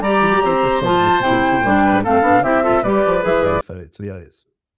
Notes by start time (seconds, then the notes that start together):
0.00 G3 G4 D5 A#5
0.43 C4 C5
0.81 F3 F4 A5
1.21 C3 E4 G5
1.64 G3 D4
1.84 B4
2.03 A3 C4 A4 F5
2.21 B3 D4
2.43 C4 E4 G4 E5
2.62 F4 A4
2.83 G3 G4 B4 D5
3.05 F3
3.20 E3 G#4 E5
3.45 D5